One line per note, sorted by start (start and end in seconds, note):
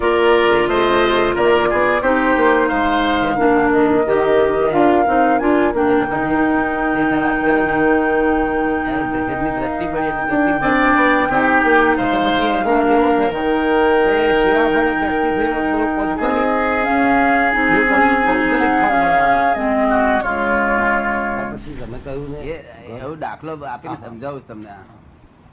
0.00 0.65 A#3
0.00 2.01 F4
0.00 0.69 A#4
0.00 0.67 D5
0.67 1.35 A3
0.67 1.34 C5
0.67 1.35 D#5
1.34 1.70 A#3
1.34 1.68 A#4
1.34 2.02 D5
1.69 2.01 B3
1.69 2.02 G#4
2.01 2.35 C4
2.01 3.36 D#4
2.01 2.68 G4
2.01 2.68 C5
2.36 2.70 A#3
2.68 3.38 G#3
2.68 3.35 C5
2.68 3.69 F5
3.35 4.05 A#3
3.35 4.04 D4
3.35 10.60 A#4
3.71 4.72 D#5
4.05 4.72 D#3
4.05 4.70 G4
4.70 5.06 D4
4.70 5.04 F4
4.70 5.38 F5
5.06 5.40 C4
5.06 5.39 D#4
5.38 5.73 D4
5.38 5.73 F4
5.38 5.72 G#5
5.73 6.07 A#3
5.73 6.07 D4
5.73 9.62 G5
6.08 10.61 D#4
6.08 7.40 D#4
7.40 9.25 D#3
9.26 10.27 D#4
9.62 9.95 F5
9.95 11.97 G5
10.28 10.60 D4
10.60 10.94 C4
10.60 11.28 D4
10.60 11.28 D5
10.95 11.28 B3
11.28 11.62 C4
11.28 12.65 D#4
11.28 11.96 G4
11.63 11.97 A#3
11.96 12.64 G#3
11.96 12.64 C5
11.96 13.32 F5
12.64 13.31 A#3
12.64 13.29 D4
12.64 16.16 A#4
13.29 15.50 D#3
13.29 16.83 D#4
13.29 16.18 G5
15.51 16.18 D#4
16.16 16.87 C4
16.16 19.87 G#4
16.16 16.84 D#5
16.83 17.50 C#4
16.83 17.51 F5
16.89 17.54 C#4
17.51 18.88 C4
17.51 17.85 D#4
17.51 18.53 G#5
17.86 18.20 C#4
18.23 18.88 D#4
18.57 18.89 F#5
18.88 19.55 C#4
18.88 19.54 F5
19.54 20.22 G#3
19.54 20.22 C4
19.54 20.21 D#5
19.89 20.23 F#4
20.21 21.56 C#3
20.21 21.58 G#3
20.21 21.57 F4
20.21 21.56 C#5